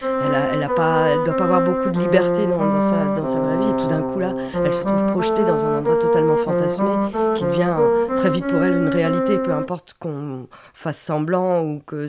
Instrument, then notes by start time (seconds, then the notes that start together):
bassoon
0.01 C4
0.66 B3
1.28 C4
1.94 F3
2.58 G3
3.20 C3
4.52 F3
4.84 G3
5.17 A3
5.83 A#3
6.46 F3
6.76 G3
7.12 A3
7.39 F3
7.75 A#3
8.07 C4
8.39 C#4
9.02 C4